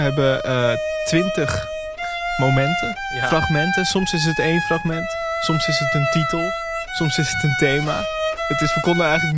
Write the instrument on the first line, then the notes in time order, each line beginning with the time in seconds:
violin
0.00 D#5
1.97 F5
2.95 G5
3.96 G#5
4.91 E5
6.87 F#5
7.85 D#5
8.37 E5
8.84 F#5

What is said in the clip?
hebben eh, twintig momenten, Ja. fragmenten. Soms is het één fragment, soms is het een titel, soms is het een thema. Het is, we konden eigenlijk